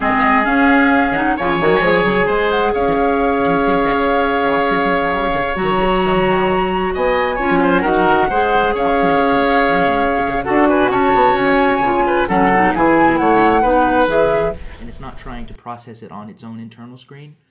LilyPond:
<<
  \new Staff \with { instrumentName = "flute" } { \time 4/4 \tempo 4 = 132 dis''4 f''4. fis''8 gis''4~ | gis''4. fis''8 f''2~ | f''1~ | f''16 ais''2. gis''8.~ |
gis''4~ gis''16 fis''2 f''8.~ | f''2. fis''8 gis''8 | a''4 gis''2 fis''4 | gis''4 fis''2 e''4 | }
  \new Staff \with { instrumentName = "oboe" } { \time 4/4 gis'2. cis''4~ | cis''4 c''4 cis''2~ | cis''1~ | cis''2.~ cis''16 dis''8.~ |
dis''16 cis''8 c''8 ais'4 c''4 cis''8.~ | cis''2. a'8 b'8 | cis''2~ cis''8 b'8 a'4 | gis'4 cis''4 b'2 | }
  \new Staff \with { instrumentName = "clarinet" } { \time 4/4 c'4 cis'4. dis'8 f'8 fis'8 | gis'1~ | gis'1~ | gis'16 fis'2.~ fis'8.~ |
fis'16 f'4 fis'4 gis'4.~ gis'16~ | gis'2. fis'4~ | fis'2 f'4 cis'8 dis'8 | e'2 dis'4 gis'4 | }
  \new Staff \with { instrumentName = "bassoon" } { \time 4/4 gis4 cis'2 cis8 dis8 | f8 fis8 gis4 cis'2~ | cis'1~ | cis'16 fis2. b8.~ |
b16 cis'4 dis'4 gis4 cis'8.~ | cis'2. d'4 | cis'8 b8 cis'4 cis4 fis4 | e4 a4 b4 e4 | }
>>